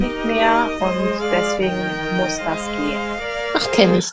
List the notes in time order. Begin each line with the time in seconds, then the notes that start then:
0.00 D#4 G4 A#4 D#5
0.80 G#3 G#4 C5
1.19 D5 F5
1.60 D#3 A#4 D#5 G5
2.38 G#3 C5 F5
3.18 A#3 A#4 D5
3.62 G#4 C5